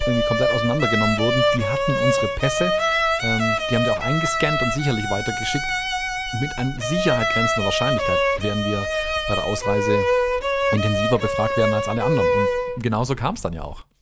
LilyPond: \new Staff \with { instrumentName = "violin" } { \time 4/4 \tempo 4 = 150 d''2 e''4 d''4 | cis''2 dis''4 e''4 | fis''8 e''8 dis''4 e''2 | fis''1~ |
fis''4 dis''4 e''4 dis''4 | cis''4 dis''2. | b'2 cis''4 dis''4 | cis''2 b'2 | }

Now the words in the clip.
irgendwie komplett auseinandergenommen wurden, die hatten unsere Pässe, ähm, die haben sie auch eingescannt und sicherlich weitergeschickt. Mit an Sicherheit grenzender Wahrscheinlichkeit werden wir bei der Ausreise intensiver befragt werden als alle anderen. Und genauso kam es dann ja auch.